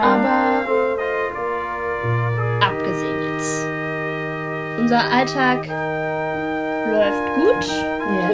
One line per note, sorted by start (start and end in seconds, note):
0.00 0.66 A#3
0.00 0.64 D4
0.00 0.66 A#4
0.00 0.97 F5
0.64 1.33 A3
0.64 0.97 C4
0.64 1.34 C5
0.97 2.32 F4
0.97 1.31 D#5
1.34 2.01 A#3
1.34 4.99 A#4
1.34 2.66 D5
2.02 2.67 A#2
2.36 2.67 G#4
2.66 6.33 D#3
2.66 5.67 G4
2.66 5.66 D#5
4.99 5.66 G4
5.67 7.00 D#4
5.67 8.32 A#4
5.67 7.00 G5
6.33 7.00 D#4
7.00 7.66 D4
7.00 7.66 F4
7.00 7.66 G#5
7.66 7.99 D#4
7.66 8.32 D#4
7.66 7.99 G5
7.99 8.32 F4
7.99 8.32 G#5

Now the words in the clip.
Aber abgesehen jetzt. Unser Alltag läuft gut, würde